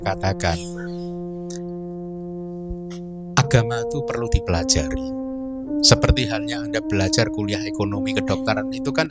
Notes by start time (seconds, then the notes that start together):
0.00 F3
3.40 A#3
4.52 C4
5.67 D4
6.79 D#4
7.92 C4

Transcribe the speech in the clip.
katakan agama itu perlu dipelajari. Seperti halnya Anda belajar kuliah ekonomi kedokteran itu kan